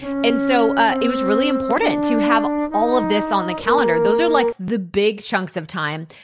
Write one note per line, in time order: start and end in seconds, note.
0.00 0.88 C#4
0.88 1.79 C4
1.81 2.70 D4
2.70 3.61 D#4
3.64 4.52 A#3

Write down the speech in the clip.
And so, uh, it was really important to have all of this on the calendar. Those are like the big chunks of time